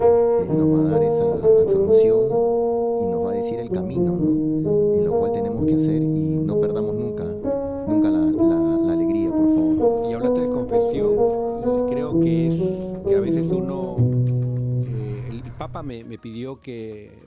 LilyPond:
\new Staff \with { instrumentName = "tuba" } { \time 4/4 \tempo 4 = 129 ais4 dis4 ais4 a8 g8 | a4 ais2. | fis8 f8 dis4 gis4 ais4 | dis2 gis2 |
cis'4 dis'4 e'2 | dis'4 ais4 b4 ais8 gis8 | ais4 b4 e4 fis4 | g8 e8 fis4 b,2 | }